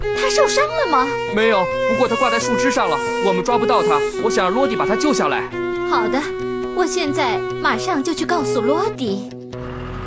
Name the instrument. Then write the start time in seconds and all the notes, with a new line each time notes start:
violin
0.02 G#4
0.67 A#4
1.39 C5
2.08 C#5
2.41 B4
2.75 A#4
3.48 G#4
4.13 F#4
5.51 F4
6.22 F#4
8.28 G#4